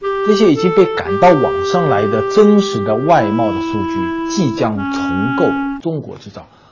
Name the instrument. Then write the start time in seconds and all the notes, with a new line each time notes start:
clarinet
0.01 G4
0.53 A4
1.04 G4
3.15 E4
4.74 C#4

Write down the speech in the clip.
这些已经被赶到网上来的真实的外贸的数据即将重构中国制造。